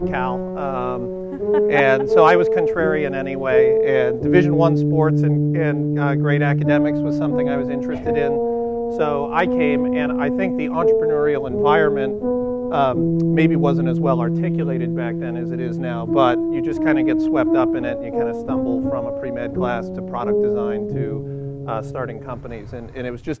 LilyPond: \new Staff \with { instrumentName = "tuba" } { \time 4/4 \tempo 4 = 86 fis2 gis4 a4 | fis4 a4 d2~ | d4. d'4 b4 ais8~ | ais4. b2 a8~ |
a8 gis4 b4 e4.~ | e2. e'4 | dis'4 e'8 cis'8 ais8 c'8 cis'4 | fis4 gis4 cis2 | }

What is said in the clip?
Cal. Um, and so I was contrarian anyway. And Division One sports and, and uh, great academics was something I was interested in. So I came, and I think the entrepreneurial environment um, maybe wasn't as well articulated back then as it is now, but you just kind of get swept up in it and you kind of stumble from a pre med class to product design to uh, starting companies. And, and it was just